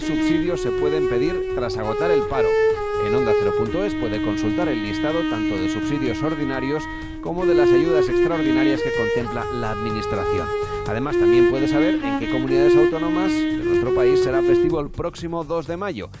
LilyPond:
\new Staff \with { instrumentName = "viola" } { \time 4/4 \tempo 4 = 130 dis'4 fis'2. | gis'4 a'4 gis'2 | dis'1~ | dis'1 |
f'4 fis'8 f'8 dis'4 ais'4 | gis'1 | f'4 dis'4 cis'8 dis'8 f'4 | dis'4. f'8 fis'4 f'4 | }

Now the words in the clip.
subsidios se pueden pedir tras agotar el paro. En onda 0.es puede consultar el listado tanto de subsidios ordinarios como de las ayudas extraordinarias que contempla la Administración. Además, también puede saber en qué comunidades autónomas de nuestro país será festivo el próximo 2 de mayo